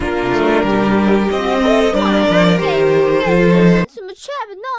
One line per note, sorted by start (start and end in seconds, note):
0.00 0.31 A#3
0.00 1.28 D4
0.00 0.63 F4
0.00 1.30 A#4
0.31 0.63 A3
0.63 1.28 G3
0.63 1.62 G4
1.30 1.93 C4
1.30 1.94 D#5
1.63 1.94 A4
1.93 2.25 G3
1.93 2.57 D4
1.93 3.23 A#4
1.93 2.58 D5
2.29 2.60 F3
2.57 3.25 D#3
2.57 3.22 G4
2.57 3.85 C5
3.24 3.85 F3
3.24 3.53 F4
3.24 3.85 A4
3.53 3.85 D#4